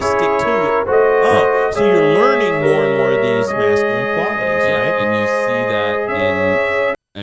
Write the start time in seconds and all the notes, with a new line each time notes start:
0.00 C#4 E4 G#4 C#5
0.44 A#4
0.85 A3 F#4 C5 D#5
1.73 G#3 G#4 C#5 E5
2.60 G3 A#4
3.47 G#3 G#4 D#5
4.38 C5
6.08 C#4 C#5 E5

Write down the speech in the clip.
stick to. Oh, so you're learning more and more of these masculine qualities, Yeah, right? and you see that in. I